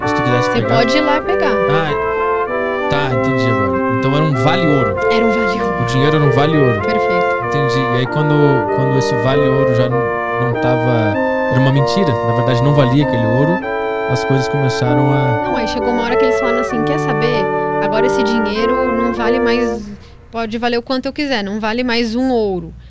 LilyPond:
<<
  \new Staff \with { instrumentName = "trumpet" } { \time 4/4 \tempo 4 = 97 d''4 e''4 d''4 c''4 | d''4 e''4 c''4 e''4 | f''4 d''4. dis''8 f''4 | d''4 ais'4 dis''2 |
d''4 g''4 a''4 ais''4~ | ais''4 a''4 g''2 | fis''4 g''8 fis''8 e''4 d''4~ | d''4 ais'4 c''4 d''4 | }
  \new Staff \with { instrumentName = "horn" } { \time 4/4 a'8 b'8 c''4 b'4 a'4 | g'2. c''4~ | c''4 ais'2 c''4 | ais'4 f'4 ais'4 c''4 |
ais'2 c''4 d''4~ | d''4 c''4 a'2~ | a'4 d''8 b'8 cis''4 a'4~ | a'4 g'4 f'2 | }
  \new Staff \with { instrumentName = "trombone" } { \time 4/4 fis'4 g'2 e'8 f'8 | e'8 d'8 c'2 g'4 | f'2 g'4 f'4~ | f'4 d'2 c'4 |
f'4 dis'2 f'4~ | f'4 dis'4 e'2 | d'2 a'8 g'8 fis'4 | d'2 c'4 ais4 | }
  \new Staff \with { instrumentName = "tuba" } { \time 4/4 d'4 c'4 g4 a4 | b4 c'2~ c'8 ais8 | a4 ais4 a8 g8 a4 | ais4. a8 g4 a4 |
ais4 dis'4 c'4 ais4~ | ais4 c'4 cis'2 | d'8 cis'8 b8 g8 a4 d4 | fis4 g4 a4 ais4 | }
>>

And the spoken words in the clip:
Se tu quisesse Você pegar... pode ir lá pegar. Ah, tá, entendi agora. Então era um vale ouro. Era um vale O ouro. dinheiro era um vale ouro. Perfeito. Entendi. E aí quando, quando esse vale ouro já não tava... Era uma mentira, na verdade não valia aquele ouro, as coisas começaram a... Não, aí chegou uma hora que eles falaram assim: quer saber? Agora esse dinheiro não vale mais. Pode valer o quanto eu quiser, não vale mais um ouro.